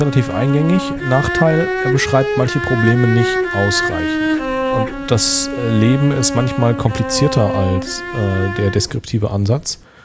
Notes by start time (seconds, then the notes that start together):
0.00 C#4
0.99 F4
1.45 F#4
1.95 G#4
2.45 F4
2.94 F#4
3.44 F4
3.91 D#4
4.38 C4
4.90 C#4
6.88 C4
7.85 F4